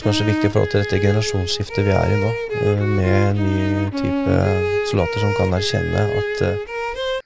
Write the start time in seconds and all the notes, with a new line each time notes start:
0.02 D#4
0.53 G#4
1.68 A#4
2.49 G#4
2.80 F#4
3.02 F4
3.36 D#4
3.92 C#4
4.42 G#4
4.97 A#4
5.55 G#4
6.66 A#4
6.94 C5